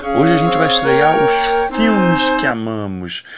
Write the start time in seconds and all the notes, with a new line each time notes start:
0.00 C#4 G#4 C#5 F5
0.45 C4
0.83 A#3 A#4 G5
1.68 C4 D#4 C5 G#5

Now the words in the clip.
Hoje a gente vai estrear os filmes que amamos.